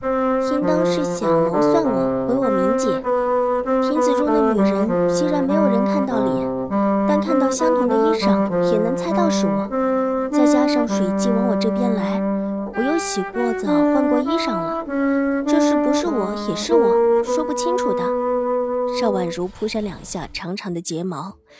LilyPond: \new Staff \with { instrumentName = "bassoon" } { \time 4/4 \tempo 4 = 99 c'4 f4 e8 d8 c4 | c'4 b4 c'8 b8 a8 g8 | f4 g4 c4 g4 | c'8 b8 a8 g8 f4 g4 |
c'4 d'4 g2~ | g4 g'4 fis'8 d'4 e'8~ | e'8 cis'4 d'4 gis4 ais8~ | ais8 b2.~ b8 | }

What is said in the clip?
应当是想谋算我，毁我名节。亭子中的女人虽然没有人看到脸，但看到相同的衣裳，也能猜到是我。再加上水迹往我这边来，我又洗过澡、换过衣裳了，这是不是我也是我说不清楚的。邵婉如扑扇两下长长的睫毛，